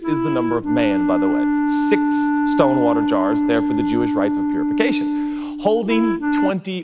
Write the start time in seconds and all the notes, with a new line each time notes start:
0.00 E4
0.61 D4
5.85 E4
6.18 D4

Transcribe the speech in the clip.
is the number of man, by the way. Six stone water jars there for the Jewish rites of purification, holding 20